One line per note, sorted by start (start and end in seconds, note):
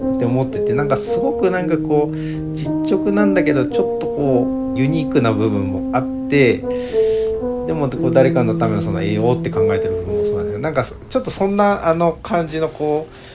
0.00 0.51 C4
0.51 1.04 G#3
1.06 1.57 A#3
1.57 2.63 D#3
2.65 3.17 D#4
3.17 3.70 D4
3.70 4.23 A#3
4.23 6.62 C4
6.63 6.89 B3
6.91 7.40 A3
7.40 7.93 B3
7.95 9.52 E3
9.52 10.05 A3
10.06 10.59 G#3